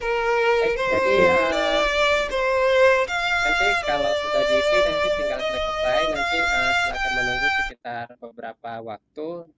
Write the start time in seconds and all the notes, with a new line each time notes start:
0.00 A#4
0.76 C5
1.51 D5
2.30 C5
3.07 F5
3.83 D5
5.39 D#5
6.15 F5
6.93 G5